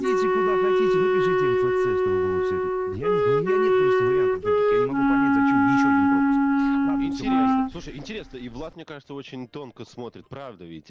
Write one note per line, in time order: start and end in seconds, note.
0.00 2.95 F#4
3.00 3.43 G#4
3.43 4.37 F#4
4.42 4.89 G#4
4.89 7.21 C#4
7.21 7.68 C4